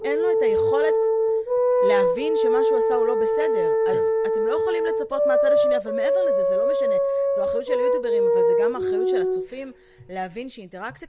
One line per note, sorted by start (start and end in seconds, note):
0.00 1.46 A4
1.46 2.17 B4
2.17 5.09 A4
5.10 5.83 D5
5.85 7.66 C#5
7.66 8.03 B4
8.03 8.74 A#4
8.74 9.48 F#4